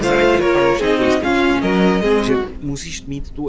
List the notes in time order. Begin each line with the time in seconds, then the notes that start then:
0.00 A3 F4 C5 F5
0.40 A#3 A#4 C#5
0.78 C4 D#4 G#4 D#5
0.99 F#4
1.21 C#4 F4 F5
1.61 F#3 A#4 D#5
2.01 G#3 C4 G#4
2.28 F#4